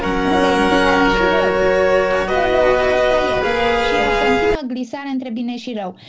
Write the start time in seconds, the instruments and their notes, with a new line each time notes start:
0.00 double bass F#3, cello C#4, oboe A#4, violin F#5
1.17 cello F#4, violin C#5
2.27 double bass B3, oboe B4, violin D#5
3.41 double bass A#3, cello G#4, violin F5
4.00 double bass G#3